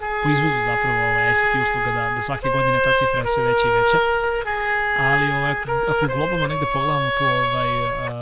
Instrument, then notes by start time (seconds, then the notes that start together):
oboe
0.00 G#4
2.42 C5
3.24 A#4
4.44 G#4
5.67 A#4
6.08 C5
6.48 C#5